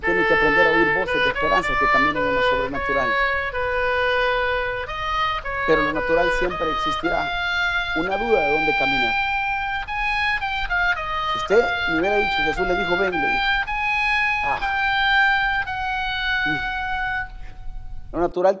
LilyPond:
\new Staff \with { instrumentName = "oboe" } { \time 4/4 \tempo 4 = 111 a'2 b'8 cis''8 d''4 | b'4 cis''4. b'4.~ | b'4 dis''4 cis''4 b'4 | dis''4 f''2 g''4~ |
g''2~ g''16 gis''4 g''8 f''16~ | f''16 dis''4 f''4 g''4 f''8.~ | f''16 g''4 gis''4.~ gis''16 g''4~ | g''4 fis''2. | }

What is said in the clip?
tiene que aprender a oír voces de esperanza que caminen en lo sobrenatural. Pero lo natural siempre existirá. Una duda de dónde caminar. Si usted me hubiera dicho, Jesús le dijo, ven, le dijo, ah, mm, lo natural